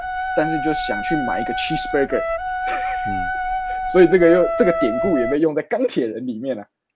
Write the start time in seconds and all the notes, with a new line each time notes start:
0.00 F#5
2.08 E5
2.37 F#5
4.17 E5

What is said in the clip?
但是就想去买一个 cheeseburger，嗯，所以这个又这个典故也被用在钢铁人里面了。